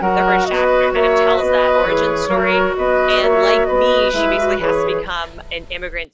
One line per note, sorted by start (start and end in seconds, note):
0.00 0.46 F#3
0.00 1.83 F#4
0.00 0.47 A#4
0.00 0.45 F#5
0.45 0.93 B3
0.45 0.93 B4
0.45 0.91 D#5
0.93 1.39 A#3
0.93 1.37 C#5
0.93 1.38 E5
1.37 1.84 B3
1.37 2.28 B4
1.37 1.83 D#5
1.83 2.27 E3
1.83 2.30 G#4
1.83 2.74 C#5
2.27 2.73 F#3
2.27 4.12 F#4
2.27 2.76 A#4
2.77 3.21 B3
2.77 3.22 B4
2.77 3.21 D#5
3.21 3.67 A#3
3.21 3.67 C#5
3.21 3.65 E5
3.65 4.12 B3
3.65 5.04 B4
3.65 4.10 D#5
4.12 4.58 G#3
4.12 4.35 E4
4.12 4.59 E5
4.37 4.59 F#4
4.58 5.04 E3
4.58 5.05 G#4
4.58 5.05 C#5